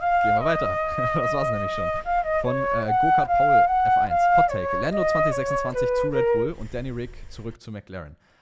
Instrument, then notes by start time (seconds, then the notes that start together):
flute
0.00 F5
0.39 D#5
2.04 F5
2.23 D#5
2.44 C#5
2.85 F#5
3.27 F5
3.66 F#5
4.08 F5
4.48 C#5
4.90 D#5
5.31 C#5
5.73 B4
6.11 A#4